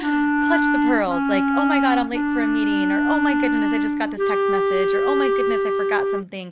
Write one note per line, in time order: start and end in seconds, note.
0.00 1.03 D4
1.05 2.09 C#4
2.11 4.16 D4
4.16 6.23 G4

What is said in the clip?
clutch the pearls, like, oh my God, I'm late for a meeting, or oh my goodness, I just got this text message, or oh my goodness, I forgot something.